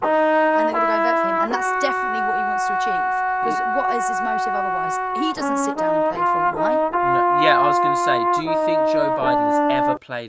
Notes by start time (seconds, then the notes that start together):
0.03 D#4
0.73 E4
1.51 F#4
5.39 C#4
5.76 D#4
6.15 F4
6.56 D#4
6.92 F4
8.45 D#4
9.23 D4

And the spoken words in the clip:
Mm. And they're going to go and vote for him. And that's definitely what he wants to achieve. Because what is his motive otherwise? He doesn't sit down and play Fortnite. No, yeah, I was going to say, do you think Joe Biden has ever played